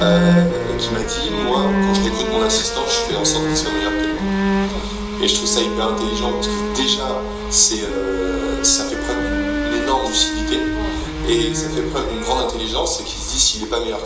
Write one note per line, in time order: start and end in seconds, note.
0.00 0.49 F3
0.49 1.01 A#2
1.03 1.26 A#3
1.26 1.53 G#3
1.53 2.06 G3
2.08 2.61 A3
2.61 3.11 A#3
3.11 3.63 D#3
3.63 4.16 D#4
4.18 4.68 G3
4.68 7.84 G#3
7.88 8.92 C#4
8.92 9.95 D4
9.95 11.00 D#4
11.05 12.07 D#3
12.07 12.60 A#3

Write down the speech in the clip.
euh, qui m'a dit Moi, quand je recrute mon assistant, je fais en sorte qu'il soit meilleur que moi. Hmm. Et je trouve ça hyper intelligent parce que déjà, c'est, ça fait preuve d'une énorme lucidité. Hmm. Et ça fait preuve d'une grande intelligence, c'est qu'il se dit s'il n'est pas meilleur